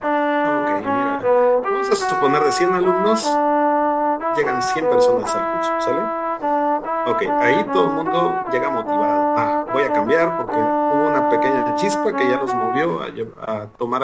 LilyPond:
\new Staff \with { instrumentName = "trombone" } { \time 4/4 \tempo 4 = 149 d'2 cis'4 b4 | g'4 fis'2 e'4 | d'2~ d'8 e'8 fis'4 | b4 e'2. |
d'4 e'4 d'4 cis'4 | fis'4 e'4 d'2 | e'8 d'8 e'4 d'2~ | d'2 cis'4 fis'4 | }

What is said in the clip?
Ok, mira, vamos a suponer de 100 alumnos, llegan 100 personas al curso, ¿sale? Ok, ahí todo el mundo llega motivado. Ah, voy a cambiar porque hubo una pequeña chispa que ya los movió a, tomar